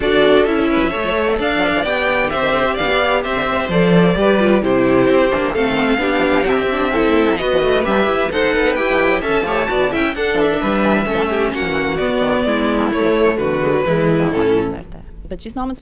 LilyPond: <<
  \new Staff \with { instrumentName = "violin" } { \time 4/4 \tempo 4 = 130 d''4 e''2 f''4 | g''4 e''4 f''4 e''4 | d''2 c''2 | f''2 e''2 |
dis''4 e''4 fis''4 g''4 | a''4. g''8 fis''8 e''4.~ | e''4 fis''4 d''2 | cis''4 b'2 a'4 | }
  \new Staff \with { instrumentName = "violin" } { \time 4/4 a'4. b'8 cis''4 d''4~ | d''4 c''4 d''4 c''4~ | c''4 b'4 g'2 | a'4 g'2 a'4 |
b'2 c''8 b'4. | e''8 cis''8 d''8 e''8 a'4 b'4 | a'8 g'8 fis'2 e'4~ | e'4 fis'4 e'2 | }
  \new Staff \with { instrumentName = "viola" } { \time 4/4 fis'4 e'4 a'2 | g'1 | a'4 g'8 f'8 e'4. d'8 | c'4 d'4 c'8 d'8 e'4 |
fis'4 g'4 a'4 g'4 | a'8 g'8 fis'8 e'8 d'2 | cis'2 b2 | a4. gis16 fis16 gis4 cis'4 | }
  \new Staff \with { instrumentName = "cello" } { \time 4/4 d'4 cis'4 a4 d'4 | b4 c'4 b4 c'4 | f4 g4 c4 c'8 ais8 | a4 b4 c'2 |
b8 a8 g8 e'8 dis'4 e'4 | cis'8 a8 b8 cis'8 d'4 g4 | a4 ais4 b4 gis4 | a4 d4 e4 a,4 | }
>>